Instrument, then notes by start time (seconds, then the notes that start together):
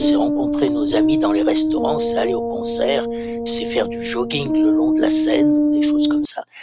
tuba
0.00 D4
0.91 D#4
1.76 A#3
4.45 D#4
5.33 D4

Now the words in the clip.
C'est rencontrer nos amis dans les restaurants, c'est aller au concert, c'est faire du jogging le long de la Seine ou des choses comme ça.